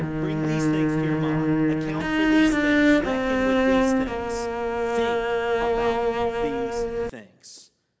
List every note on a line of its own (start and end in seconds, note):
0.00 2.00 D#3
2.00 2.51 D#4
2.51 3.02 D4
3.05 4.06 C4
4.06 7.10 A#3